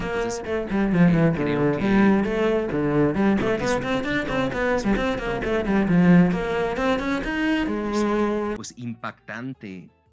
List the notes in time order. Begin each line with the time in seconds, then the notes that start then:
0.00 A#3
0.44 A3
0.70 G3
0.92 F3
1.12 E3
1.36 D3
1.79 G3
2.24 A3
2.71 D3
3.15 G3
3.41 A3
3.59 B3
3.82 C4
4.04 D4
4.28 C4
4.52 B3
4.84 G3
4.96 C4
5.18 A#3
5.44 A3
5.65 G3
5.88 F3
6.31 A#3
6.76 C4
6.99 C#4
7.23 D#4
7.66 G#3